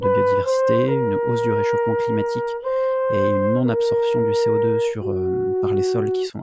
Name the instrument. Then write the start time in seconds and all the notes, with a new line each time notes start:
horn
0.01 B4
0.45 C5
0.87 A#4
2.63 C5
3.65 A#4
5.00 F#4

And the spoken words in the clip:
de biodiversité, une hausse du réchauffement climatique et une non-absorption du CO2 sur, euh, par les sols qui sont